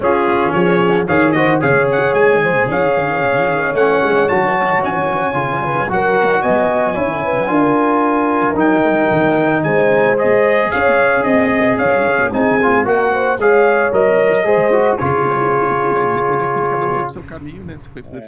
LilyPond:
<<
  \new Staff \with { instrumentName = "trumpet" } { \time 4/4 \tempo 4 = 112 gis'4 cis''4 f''8 dis''8 f''8 fis''8 | gis''4 f''2 fis''4 | a''4 gis''2 fis''4 | gis''1 |
g''2 gis''4 dis''4 | f''4 dis''4 f''4 gis''4 | fis''4 f''4 dis''2 | cis''1 | }
  \new Staff \with { instrumentName = "horn" } { \time 4/4 f'4 gis'4 cis''8 c''8 cis''4~ | cis''8 c''8 cis''2.~ | cis''2~ cis''8 b'8 ais'4 | dis''4 cis''8 b'8 ais'2~ |
ais'2 c''2 | cis''4 dis''4 cis''4 gis'4 | ais'8 c''8 cis''2 c''4 | gis'1 | }
  \new Staff \with { instrumentName = "trombone" } { \time 4/4 cis'2 gis'8 fis'8 gis'4~ | gis'2. cis'4 | fis'2 f'4 fis'4~ | fis'4 e'4 f'2 |
dis'2. gis'4~ | gis'2. dis'8 f'8 | fis'4 gis'4 ais'4 gis'8 fis'8 | f'1 | }
  \new Staff \with { instrumentName = "tuba" } { \time 4/4 cis'4 f4 dis4 cis4 | gis4 cis'2 a8 gis8 | fis4 cis'4 cis4 fis4 | b4 cis'4 d'2 |
dis'4 dis4 gis2 | cis'4 c'4 cis'4 c'4 | ais4 gis4 fis4 gis4 | cis1 | }
>>